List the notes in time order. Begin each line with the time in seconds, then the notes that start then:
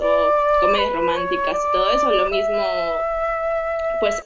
0.00 D5
0.77 B4
1.15 C#5
1.52 D5
2.30 E5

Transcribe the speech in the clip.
o comedias románticas y todo eso. Lo mismo, pues,